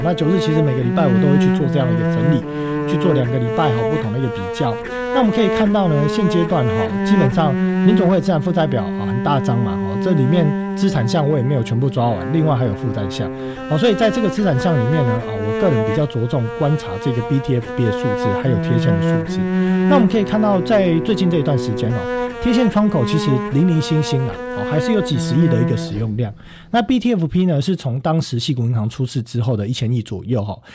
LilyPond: \new Staff \with { instrumentName = "cello" } { \time 4/4 \tempo 4 = 74 a4 fis4 e4 d4 | a4 ais4 b8 a8 gis4 | a8 g8 fis4 g2~ | g2~ g8. c4~ c16~ |
c8. c'4 b4 a4 ais16~ | ais4.~ ais16 b4 e4 fis16~ | fis8. b,2~ b,16 b8 ais8 | gis4 ais4 b4 e4 | }